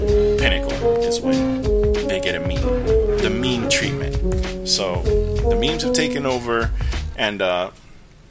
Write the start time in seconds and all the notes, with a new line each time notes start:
0.00 G#3
0.40 C#4
0.81 A#3
1.23 C4
1.62 G#3
2.02 C#4
2.63 B3
2.85 A3
3.01 G#3
3.19 F#3
3.63 C#4
3.83 C#3
4.22 F#3
5.03 G#3
5.43 A#3
5.82 B3